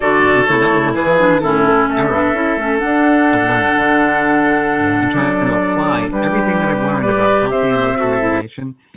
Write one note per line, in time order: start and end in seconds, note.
0.00 0.48 D3
0.00 0.47 F#4
0.00 0.92 A4
0.00 0.45 D5
0.46 0.94 A3
0.46 1.17 E4
0.46 0.92 C#5
0.94 1.40 E3
0.94 1.41 G#4
0.94 1.40 B4
1.18 1.41 D4
1.40 1.88 A2
1.40 2.12 C#4
1.40 1.89 E4
1.40 1.87 A4
1.88 2.10 A3
1.88 6.11 A4
1.88 2.78 E5
2.10 2.33 B3
2.10 2.35 D4
2.33 2.56 C#4
2.33 2.58 E4
2.56 2.79 A3
2.56 2.78 C#4
2.78 7.00 D4
2.78 5.12 F#5
2.84 3.76 D4
3.76 5.15 D3
5.12 6.09 F#3
5.12 6.06 D5
6.11 7.50 G3
6.11 7.01 G4
6.11 7.01 B4
7.01 7.96 G4
7.01 7.48 B4
7.01 7.48 D5
7.49 8.42 C4
7.49 7.98 C5
7.49 8.42 E5
7.96 8.19 F#4
7.96 8.42 A4
8.19 8.42 E4